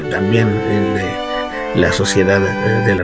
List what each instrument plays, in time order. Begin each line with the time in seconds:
0.00 cello D4, viola F#4, violin A4 F#5
0.50 cello C4, viola E4
0.99 cello B3, viola D4, violin D5
1.50 cello A3, violin C5
1.99 cello G3, violin B4 G5